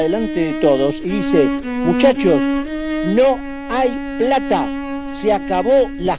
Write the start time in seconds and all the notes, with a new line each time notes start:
0.00 D#4
1.09 C#4
1.62 B3
2.15 C#4
2.65 D#4
3.21 C#4